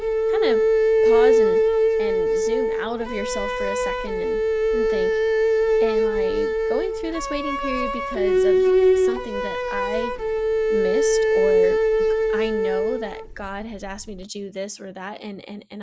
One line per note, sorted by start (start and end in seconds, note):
0.00 3.05 A4
3.05 4.06 B4
4.06 7.11 A4
7.13 8.14 C#5
8.14 9.15 F#4
9.15 10.17 B4
10.18 13.23 A4